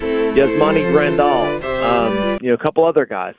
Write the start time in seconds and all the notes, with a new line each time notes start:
0.00 A3 C4 E4 A4
0.39 E4 A4 C5
0.59 G3
0.80 F3 F4
1.00 E3
1.18 D3 D5
1.42 B4
1.60 C3 G4 C5 E5
1.99 G3 B4 D5
2.22 F4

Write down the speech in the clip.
Yasmani Grandal, um, you know, a couple other guys?